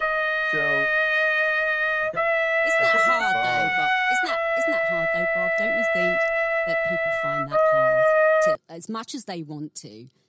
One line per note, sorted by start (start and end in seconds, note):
0.00 2.12 D#5
2.15 3.19 E5
3.19 4.27 F#5
4.27 7.49 E5
7.51 8.55 D#5